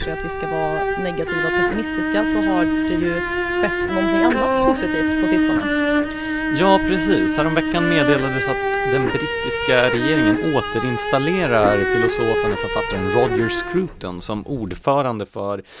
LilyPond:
\new Staff \with { instrumentName = "cello" } { \time 4/4 \tempo 4 = 139 g'2. f'4 | dis'2. f'4~ | f'4 e'4 c'4 dis'4~ | dis'4 d'4 dis'2~ |
dis'2 d'4 g'4~ | g'4 ais'2 dis'4 | gis'2. fis'4 | gis'4 ais'4 gis'8. fis'16 f'4 | }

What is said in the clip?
sig att vi ska vara negativa och pessimistiska så har det ju skett någonting annat positivt på sistone. Ja, precis. Häromveckan meddelades att den brittiska regeringen återinstallerar filosofen och författaren Roger Scruton som ordförande för